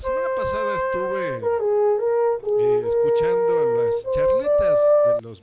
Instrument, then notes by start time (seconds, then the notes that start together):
horn
0.02 C5
1.41 A#4
1.59 G#4
1.98 A#4
2.42 G#4
2.82 A#4
4.04 C5
4.43 D5